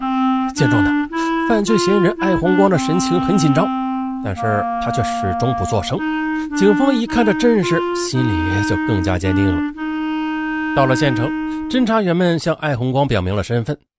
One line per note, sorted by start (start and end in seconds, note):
0.00 0.53 C4
0.54 1.08 D4
1.09 1.63 E4
1.64 2.16 F4
2.16 2.42 E4
2.42 2.69 D4
2.71 4.33 C4
4.34 5.94 A#3
5.94 6.47 D#4
6.47 7.01 D4
7.04 7.58 D#4
7.59 8.10 F4
8.10 9.18 D#4
9.19 9.73 D4
9.74 11.87 D#4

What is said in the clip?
见状呢，犯罪嫌疑人艾红光的神情很紧张，但是他却始终不作声。警方一看这阵势，心里就更加坚定了。到了县城，侦查员们向艾红光表明了身份